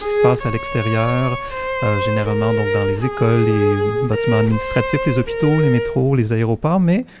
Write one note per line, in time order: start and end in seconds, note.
0.00 0.38 G#4
0.39 1.50 C#5
1.50 2.25 C5
2.25 3.00 A#4
3.00 4.12 G#4
4.12 4.50 A#4
4.50 5.25 C5
5.26 6.01 A#4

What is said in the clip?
ce qui se passe à l'extérieur, euh, généralement donc dans les écoles, les bâtiments administratifs, les hôpitaux, les métros, les aéroports, mais